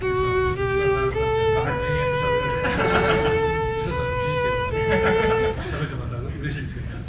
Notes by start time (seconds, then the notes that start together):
0.01 F#4
0.56 G4
1.13 A4
1.67 B4
2.77 A4
3.89 B4
4.70 A4